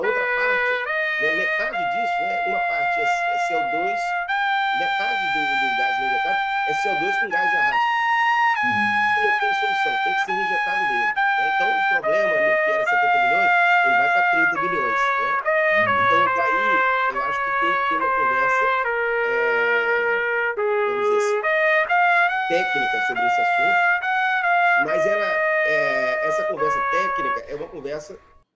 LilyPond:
\new Staff \with { instrumentName = "trumpet" } { \time 4/4 \tempo 4 = 70 b'4 dis''4 f''2~ | f''4 g''2.~ | g''8 gis''8 ais''4 gis''4 g''4 | gis''4 g''4 dis''4 f''4~ |
f''4 cis''4 dis''8 cis''8 c''4 | cis''4 c''4 ais'2 | gis'4 dis''8 f''8 fis''4 f''4 | fis''8 f''8 dis''2 cis''4 | }